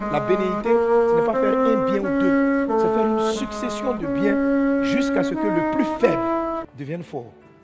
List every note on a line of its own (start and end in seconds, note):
0.00 0.63 G#3
0.63 1.30 A#3
1.32 1.98 C4
2.02 2.67 C#4
2.67 3.34 A3
3.34 4.00 G#3
4.00 5.33 C#4
5.33 5.99 D#4
5.99 6.65 E4